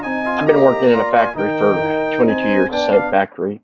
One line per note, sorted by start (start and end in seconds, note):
0.00 0.46 C4
0.00 0.25 D#4
0.00 0.89 D#5
0.00 0.46 G#5
0.25 0.46 F4
0.46 1.34 A#3
0.46 0.90 G4
0.46 1.13 A#5
0.90 1.34 F4
0.90 1.35 D5
1.15 1.37 G#5
1.34 1.78 D#3
1.34 2.67 D#4
1.34 2.25 A#4
1.34 2.26 G5
1.80 2.24 D#4
2.25 2.69 C4
2.25 2.70 C5
2.25 2.71 G#5
2.70 3.14 B3
2.70 3.14 D4
2.70 3.14 D5
2.70 2.92 G5
2.92 3.14 F5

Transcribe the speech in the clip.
I've been working in a factory for 22 years, the same factory.